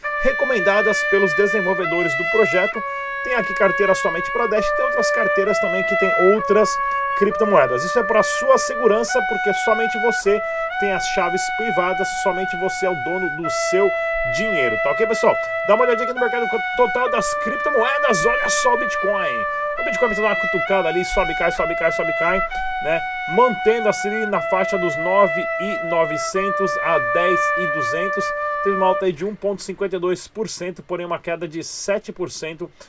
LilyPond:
\new Staff \with { instrumentName = "trumpet" } { \time 4/4 \tempo 4 = 66 d''2 e''4 cis''4~ | cis''4 d''4 e''4 cis''4 | d''2 fis''4~ fis''16 e''8 fis''16~ | fis''2~ fis''8. e''4~ e''16~ |
e''4.~ e''16 fis''4 d''4~ d''16~ | d''4.~ d''16 e''4 fis''4 e''16~ | e''8. fis''2 e''4~ e''16~ | e''4 d''2. | }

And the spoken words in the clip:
recomendadas pelos desenvolvedores do projeto. Tem aqui carteira somente para Dash, tem outras carteiras também que tem outras criptomoedas. Isso é para sua segurança, porque somente você tem as chaves privadas, somente você é o dono do seu dinheiro, tá ok, pessoal? Dá uma olhadinha aqui no mercado total das criptomoedas, olha só o Bitcoin. O Bitcoin está uma cutucada ali, sobe, cai, sobe, cai, sobe, cai, né? Mantendo-se ali na faixa dos 9,900 a 10,200. Teve uma alta aí de 1,52%, porém uma queda de 7%